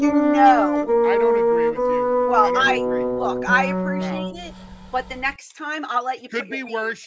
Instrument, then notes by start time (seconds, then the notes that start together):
bassoon
0.00 D4
0.86 A#3
1.74 B3
2.60 B2
3.46 F#3